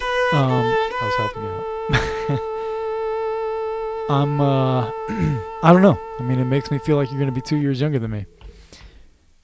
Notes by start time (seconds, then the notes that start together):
0.00 B4
0.49 A4
0.90 B4
1.33 A4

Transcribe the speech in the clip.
um, I was helping you out. I'm uh, I don't know. I mean, it makes me feel like you're gonna be two years younger than me.